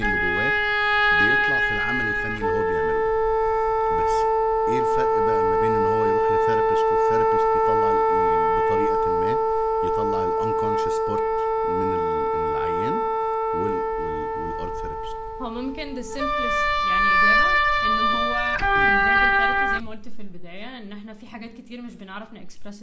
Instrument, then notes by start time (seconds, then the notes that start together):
oboe
0.01 G#4
2.41 A4
16.18 D5
18.60 G4